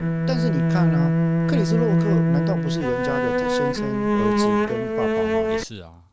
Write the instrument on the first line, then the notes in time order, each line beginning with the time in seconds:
cello
0.00 E3
2.81 B3
3.75 G#3
4.68 A3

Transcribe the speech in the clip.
但是你看啊，克里斯洛克难道不是人家的他先生、儿子跟爸爸吗？也是啊。